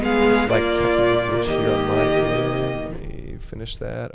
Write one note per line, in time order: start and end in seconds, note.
0.00 0.50 G#3
0.00 0.48 B3
0.00 0.50 G#4
0.00 0.49 F5
0.49 0.98 A#3
0.49 2.93 A#3
0.49 1.46 F4
0.49 1.45 D5
0.98 1.46 A#2
1.46 2.92 D#3
1.46 2.92 G4
1.46 2.92 D#5